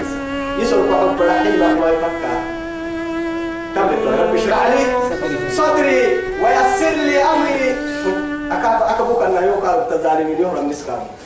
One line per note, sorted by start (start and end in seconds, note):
0.00 1.17 C#4
1.17 1.78 D#4
1.79 3.88 E4
3.88 4.49 A3
4.51 5.12 B3
5.12 6.33 F#4
6.33 6.93 G4
6.94 7.23 F#4
7.23 7.53 E4
7.56 8.77 D4